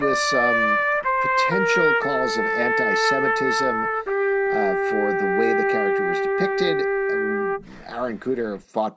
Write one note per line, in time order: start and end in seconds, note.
0.00 1.02 D5
1.04 1.51 C5
1.51 2.01 A#4
2.01 4.04 A4
4.06 7.62 G4